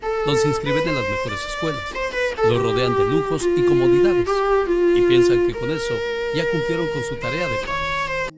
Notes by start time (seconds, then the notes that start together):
0.02 A4
0.65 B4
0.85 C5
1.28 D5
1.94 C5
2.12 B4
2.37 A4
2.54 G4
3.40 F4
4.26 G4
4.66 F4
5.53 A#4
7.22 C5
7.67 C#5
8.08 C5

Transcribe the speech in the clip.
Los inscriben en las mejores escuelas, los rodean de lujos y comodidades, y piensan que con eso ya cumplieron con su tarea de padres,